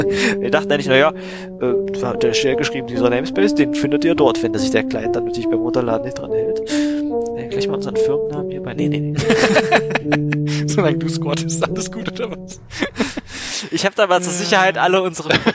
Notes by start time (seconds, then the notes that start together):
0.00 G3
0.82 F#3
1.67 G3
2.13 A3
2.50 A#3
2.94 C4
3.33 D4
4.16 E4
4.56 C4
5.03 F4
5.41 E4
5.87 C#4
6.28 A3
6.69 D4
7.10 A#3
7.50 G3
7.92 A3
8.34 F#3
8.75 D3
9.21 A3
10.02 D3
10.83 E3
11.69 F#3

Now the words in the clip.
ich dachte eigentlich, naja, äh, der Share geschrieben, dieser Namespace, den findet ihr dort, wenn sich der Client dann natürlich beim Runterladen nicht dran hält. Ja, gleich mal unseren Firmennamen hier bei. Nee, nee, nee. Solange du squattest, alles gut oder was? Ich habe da mal zur Sicherheit alle unsere